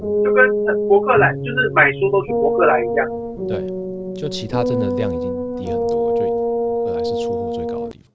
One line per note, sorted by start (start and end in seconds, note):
0.00 1.13 G#3
1.16 2.27 C#3
2.27 3.37 A#3
3.37 4.50 F#3
4.51 5.64 B3
5.64 7.91 A#3